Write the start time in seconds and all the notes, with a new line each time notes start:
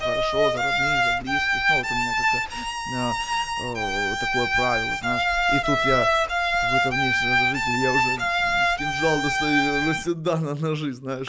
0.00 D#5
0.56 F5
1.26 G5
1.83 A5
2.50 A#5
3.74 G5
5.02 F5
5.63 E5
6.29 F5
6.90 G5
7.54 A5
8.19 F5
8.77 G5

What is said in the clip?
хорошо, за родных, за близких, ну, вот у меня как э, э, такое правило, знаешь, и тут я какой-то внешний раздражитель, я уже кинжал достаю, уже сюда на ножи, знаешь.